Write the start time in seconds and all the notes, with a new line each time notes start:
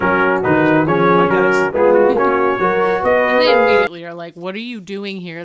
0.00 F#3 C#4 F#4 A#4
0.43 D#3 D#4 B4
0.86 F3 C#4 G#4 C#5
1.28 F#3 F#4 A#4
1.72 G#3 B3 F4 G#4
1.93 F#4
2.13 A#3 C#4 F#4 C#5
2.59 F#3 F#4 A#4
3.01 B3 B4 D#5
3.44 A#3 G#4 F5
3.68 G#3